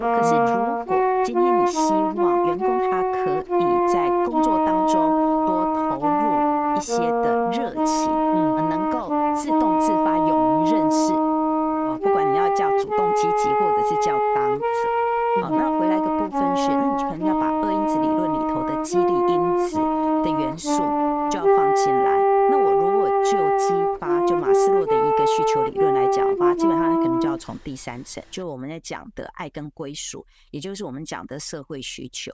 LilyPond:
\new Staff \with { instrumentName = "saxophone" } { \time 4/4 \tempo 4 = 70 ais4 fis'8 f'8 dis'8 f'8 fis'4 | f'4 dis'2 d'4 | ais4 dis'4. d'8 dis'4~ | dis'2 g'4 gis'4~ |
gis'4 ais'4 dis'4 cis'4 | dis'2 f'4 dis'4 | d'4 g'2. | f'8 g'8 a'4 g'8. f'16 e'4 | }